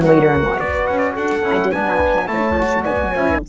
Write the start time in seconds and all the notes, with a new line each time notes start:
0.00 F#3 F#4 A#4 F#5
0.59 B3 B4 D5
0.87 C#4 F#5
0.98 D5
1.13 D4 A4 F#5
1.42 C#4 E4
1.69 B3 D4 B4 G#5
2.26 A3 E4 C#5 A5
2.58 F#4
2.82 B3 D5 G#5
3.14 C#4 E4 E5